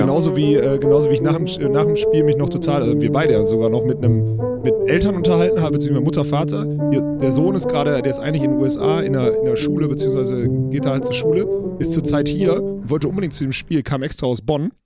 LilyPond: \new Staff \with { instrumentName = "tuba" } { \time 4/4 \tempo 4 = 150 fis4 gis4 a4 e8 fis8 | gis4 a4 f8 e8 d4 | a2 a,4 b8 a8 | g4 a4 d2~ |
d4 d'4 c'4 b4 | cis'4 d'4 g4 a4 | d4 g4 c4 c'8 b8 | a8 g8 fis8 e8 d4 g4 | }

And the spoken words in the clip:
Genauso wie, äh, genauso wie ich nach dem, nach dem Spiel mich noch total, also wir beide ja sogar noch mit einem mit Eltern unterhalten habe, beziehungsweise Mutter, Vater. Ihr, der Sohn ist gerade, der ist eigentlich in den USA in der, in der Schule, beziehungsweise geht da halt zur Schule, ist zurzeit hier und wollte unbedingt zu dem Spiel, kam extra aus Bonn.